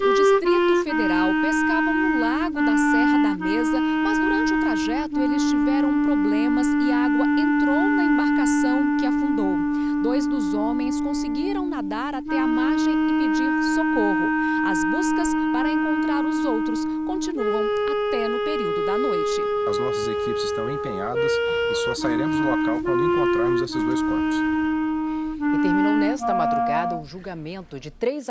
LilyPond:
\new Staff \with { instrumentName = "clarinet" } { \time 4/4 \tempo 4 = 71 g'8 f'8 dis'2 d'4 | dis'2 d'2~ | d'1~ | d'2~ d'8 dis'4.~ |
dis'1~ | dis'8 gis'2.~ gis'8~ | gis'4 ais'4 dis'4 f'4 | dis'2 d'4 ais4 | }